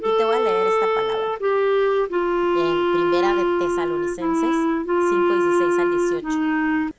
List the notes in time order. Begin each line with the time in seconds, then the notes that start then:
0.00 A4
1.39 G4
2.09 F4
4.17 E4
4.85 F4
6.20 D#4